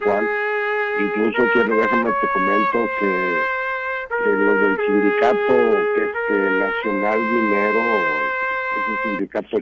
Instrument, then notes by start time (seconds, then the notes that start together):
trumpet
0.00 G#4
1.34 A#4
1.70 C5
2.05 C#5
2.72 C5
4.10 A#4
4.77 G#4
6.14 A#4
6.82 C5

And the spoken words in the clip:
Juan. Incluso quiero, déjame te comento que, que los del sindicato, que es que Nacional Minero, que es el sindicato